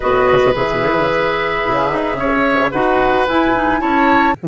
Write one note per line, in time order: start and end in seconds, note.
0.00 0.54 B3
0.00 0.53 F#4
0.00 2.16 B4
0.00 0.54 D#5
0.53 1.63 E3
0.53 2.71 G#4
0.53 2.72 E5
1.64 1.91 E4
1.91 2.16 D#4
2.16 2.71 C#4
2.16 2.71 C#5
2.71 3.27 D#4
2.71 3.27 F#4
2.71 3.80 B4
2.71 3.26 F#5
3.27 3.82 E4
3.27 3.55 E4
3.27 3.81 G#5
3.55 3.79 D#4
3.79 4.35 C#4
3.79 4.34 E4
3.79 4.35 C#5
3.79 4.35 A5